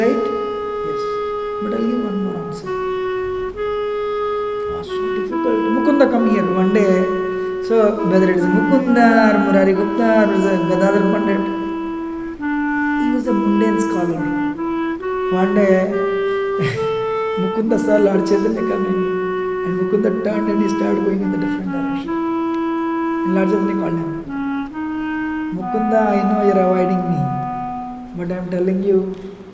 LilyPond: \new Staff \with { instrumentName = "clarinet" } { \time 4/4 \tempo 4 = 68 gis'2. fis'4 | gis'4. fis'8 e'4 fis'4~ | fis'4 e'8 d'8 cis'4 e'4~ | e'2 d'4 e'4 |
d'8 e'8 fis'4 g'4 a'4 | d'8 e'8 fis'2 e'4 | d'8 cis'8 e'2~ e'8 cis'8 | dis'4 b2. | }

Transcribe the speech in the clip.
right? Yes. But I'll give one more answer. Was so difficult. Mukunda come here one day. So whether it is Mukunda or Murari Gupta or a Gadadhar Pandit, he was a mundane scholar. One day Mukunda saw Lord Chaitanya coming and Mukunda turned and he started going in the different direction. And Lord Chaitanya called him. Mukunda, I know you're avoiding me, but I'm telling you,